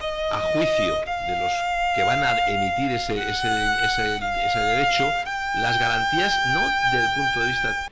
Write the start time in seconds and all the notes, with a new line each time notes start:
0.00 D#5
1.06 F5
3.16 F#5
4.21 F5
5.25 G5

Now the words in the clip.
a juicio de los que van a emitir ese, ese, ese, derecho, las garantías no desde el punto de vista